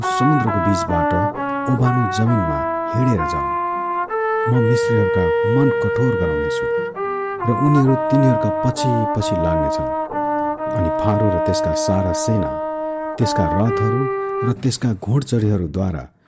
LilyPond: \new Staff \with { instrumentName = "trombone" } { \time 4/4 \tempo 4 = 132 fis'4 e'4 d'4 cis'4 | fis'4 e'2 f'4~ | f'4 a'4 ais'2~ | ais'2.~ ais'16 g'8.~ |
g'16 f'4 dis'2 d'8.~ | d'16 dis'2 d'4 dis'8.~ | dis'1~ | dis'4 d'4 g'2 | }